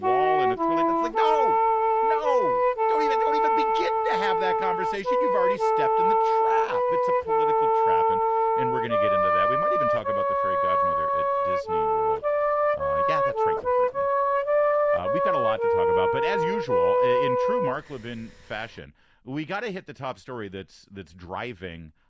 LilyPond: \new Staff \with { instrumentName = "saxophone" } { \time 4/4 \tempo 4 = 108 fis'4 e'4 a'2 | b'4 a'2.~ | a'4 b'4 a'2 | b'4 a'2. |
d''2 cis''2~ | cis''4 a'4 d''4 cis''4 | a'8 b'8 cis''4 d''4 cis''4 | ais'2 b'2 | }